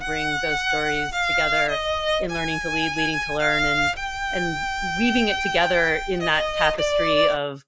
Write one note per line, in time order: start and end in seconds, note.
0.00 1.11 F#5
1.11 1.68 F5
1.68 2.25 D#5
2.29 3.39 G#5
3.39 3.95 F5
3.95 6.20 G5
6.20 6.76 D#5
6.78 7.35 D5